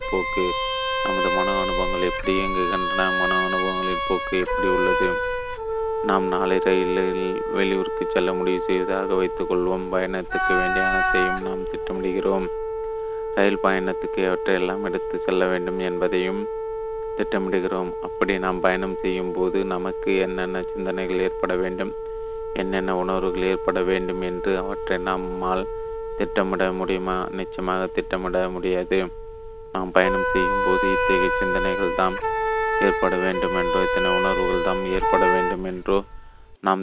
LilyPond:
\new Staff \with { instrumentName = "oboe" } { \time 4/4 \tempo 4 = 54 c''2 cis''2 | b'4 a'2.~ | a'4~ a'16 fis'4 a'4.~ a'16~ | a'1~ |
a'1~ | a'1~ | a'2. b'4~ | b'4 a'4 b'4. a'8 | }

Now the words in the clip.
போக்கு. நமது மனோ அனுபவங்கள் எப்படி இயங்குகின்றன? மனோ அனுபவங்களின் போக்கு எப்படி உள்ளது? நாம் நாளை ரயிலில் வெளியூருக்கு செல்ல முடிவு செய்வதாக வைத்துக்கொள்வோம். பயணத்துக்கு வேண்டிய அனைத்தையும் நாம் திட்டமிடுகிறோம். ரயில் பயணத்துக்கு எவற்றையெல்லாம் எடுத்து செல்ல வேண்டும் என்பதையும் திட்டமிடுகிறோம். அப்படி நாம் பயணம் செய்யும் போது நமக்கு என்னென்ன சிந்தனைகள் ஏற்பட வேண்டும் என்னென்ன உணர்வுகள் ஏற்பட வேண்டும் என்று அவற்றை நம்மால் திட்டமிட முடியுமா? நிச்சயமாக திட்டமிட முடியாது. நாம் பயணம் செய்யும் போது இத்தகைய சிந்தனைகள் தான் ஏற்பட வேண்டும் என்றோ இத்தனை உணர்வுகள் தாம் ஏற்பட வேண்டும் என்றோ நாம்